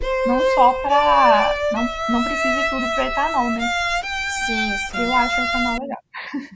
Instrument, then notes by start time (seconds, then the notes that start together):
violin
0.02 C5
0.89 D5
1.75 E5
3.59 F5
4.02 G5
4.93 F5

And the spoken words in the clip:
não só para. Não, não precisa ir tudo para etanol, né? Sim, sim. Eu acho etanol legal.